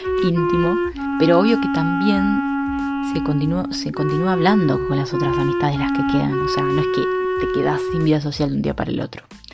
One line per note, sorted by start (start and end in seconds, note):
0.00 0.30 F#4
0.32 0.92 F4
0.93 3.92 C#4
3.92 5.09 F#4
5.09 5.69 F4
5.70 6.28 C#4
6.28 8.08 F#4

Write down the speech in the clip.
íntimo, pero obvio que también se continúa, se hablando con las otras amistades las que quedan. O sea, no es que te quedas sin vida social de un día para el otro.